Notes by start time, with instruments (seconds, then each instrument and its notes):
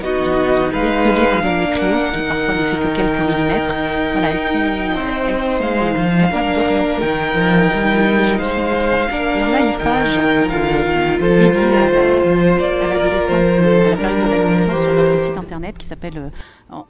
0.00 cello B3, viola D#4, violin F#4 D#5
0.72 cello G#3, violin B4 F5
1.42 cello A#3, viola D4, violin A#4
1.77 violin F#5
2.12 cello D#3, viola D#4
2.80 violin G5
4.22 cello D#4
4.93 cello C4, violin C5
5.60 cello G#3, violin F5
5.97 cello F3
6.31 cello A#3, viola D4, violin A#4
6.99 cello D#3, viola D#4, violin G5
7.34 cello F3
7.73 cello G3
8.37 cello G#3, violin C5 F5
9.10 cello A#3, viola D4, violin A#4
9.78 cello D#3, viola D#4, violin G5
10.49 cello D3, viola F4, violin F5
10.85 cello D#3
11.19 cello F3, violin A4 C5
11.54 cello G3, violin A#4
11.89 cello A3, violin C5
12.23 cello F3
12.59 cello A#3, violin D5
12.93 violin A#4
13.27 cello F3, violin C5
13.64 violin A4
13.81 viola D#4
13.94 cello G3, viola D4, violin A#4
14.36 cello F3
14.68 cello E3, viola G4, violin C5